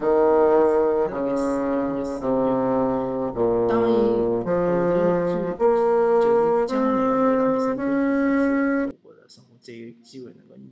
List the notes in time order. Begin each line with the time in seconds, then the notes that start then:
0.00 D#3
1.11 C#3
2.20 C3
3.34 A#2
4.44 F3
5.59 A#3
6.67 C4
7.76 C#4